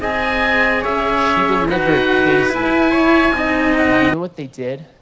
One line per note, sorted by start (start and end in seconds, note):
0.00 0.84 C4
0.00 1.67 G#4
0.00 0.82 D#5
0.00 0.84 G#5
0.82 1.68 C#4
0.82 1.65 C#5
0.82 1.67 E5
1.68 2.51 D#4
1.68 2.48 F#4
1.68 2.91 B4
1.68 2.52 F#5
2.48 3.32 E4
2.48 3.77 G#5
2.91 3.32 C#5
3.32 4.14 C4
3.32 4.14 D#4
3.32 4.14 D#5
3.77 4.14 F#5